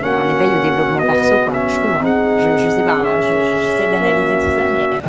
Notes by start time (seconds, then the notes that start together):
0.00 A#3 C#4 F#4 F#5
0.99 B3 D#5
1.52 C#4 E5
1.99 C4 D#4 G#4 F#5
2.99 C#4 E5
3.99 A#3 F#4